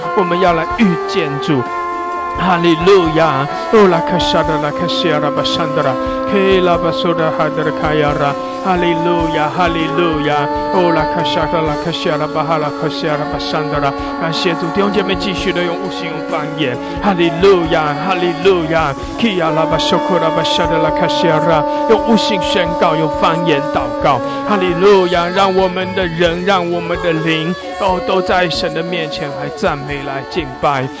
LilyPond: \new Staff \with { instrumentName = "trombone" } { \time 4/4 \tempo 4 = 77 f'4 g'4 f'2~ | f'8 e'8 d'4 c'2~ | c'2.~ c'16 d'8.~ | d'16 cis'4 d'2 cis'8.~ |
cis'1~ | cis'1~ | cis'4 d'2.~ | d'2. cis'4 | }